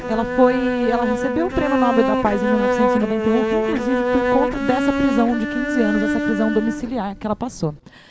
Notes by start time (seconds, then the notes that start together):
0.00 B3
1.50 C4
2.28 B3
3.01 A3
3.77 B3
4.53 C#4
5.30 D4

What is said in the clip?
Ela foi, ela recebeu o Prêmio Nobel da Paz em 1991, inclusive por conta dessa prisão de 15 anos, essa prisão domiciliar que ela passou.